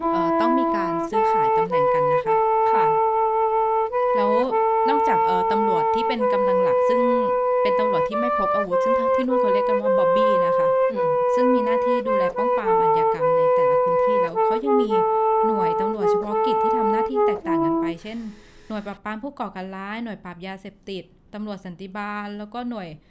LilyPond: \new Staff \with { instrumentName = "saxophone" } { \time 4/4 \tempo 4 = 107 e'2 a'4 b'4 | a'2. b'4 | a'2. b'4~ | b'2~ b'8 d''4 c''8~ |
c''8 b'4 c''2 b'8~ | b'4. c''8 b'8 a'4 b'8~ | b'4. a'8 gis'8 a'4.~ | a'8 gis'8 a'4. gis'8 e'4 | }